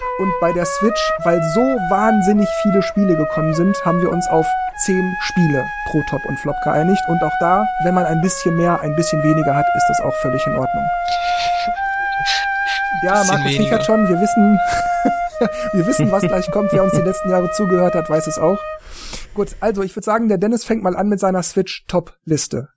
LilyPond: \new Staff \with { instrumentName = "flute" } { \time 4/4 \tempo 4 = 102 b'4 cis''8 dis''8 e''4 fis''4 | e''4 dis''4 cis''4 fis''4 | gis''2. fis''4~ | fis''2 cis''4 dis''4 |
f''4 dis''4 f''2 | g''2. dis''4 | f''2 dis''2 | d''4 dis''2. | }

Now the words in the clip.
Und bei der Switch, weil so wahnsinnig viele Spiele gekommen sind, haben wir uns auf zehn Spiele pro Top und Flop geeinigt. Und auch da, wenn man ein bisschen mehr, ein bisschen weniger hat, ist das auch völlig in Ordnung. ja, Markus Richard schon, wir wissen, Wir wissen, was gleich kommt. Wer uns die letzten Jahre zugehört hat, weiß es auch. Gut, also ich würde sagen, der Dennis fängt mal an mit seiner Switch-Top-Liste.